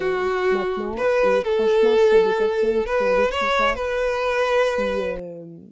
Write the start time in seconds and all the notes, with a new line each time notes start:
0.00 F#4
0.97 B4
1.44 A4
2.85 B4
3.31 C#5
3.75 B4